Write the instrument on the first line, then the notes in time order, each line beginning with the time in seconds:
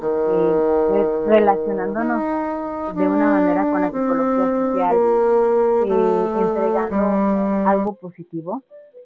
bassoon
0.00 D#3
1.96 D#4
2.94 D4
3.92 C4
4.88 A#3
5.88 A3
6.90 G3